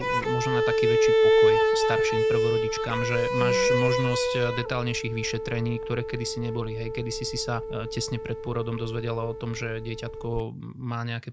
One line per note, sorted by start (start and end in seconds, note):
0.00 0.22 B4
0.24 2.88 A4
2.89 4.64 B4
4.64 10.38 A4